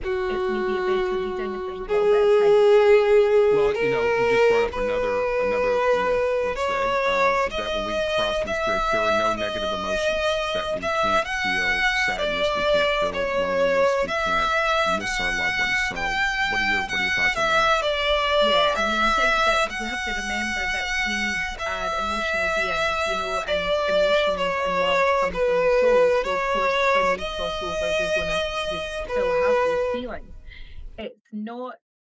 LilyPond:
\new Staff \with { instrumentName = "violin" } { \time 4/4 \tempo 4 = 64 fis'2 gis'2 | ais'4 b'2 cis''4 | dis''4 e''4 dis''4. e''8 | fis''4 d''4 cis''4 e''4 |
fis''4 g''4 fis''8 e''8 d''4 | e''4 fis''2 e''4~ | e''4 d''4 cis''4 b'4 | cis''4 dis''2 b'4 | }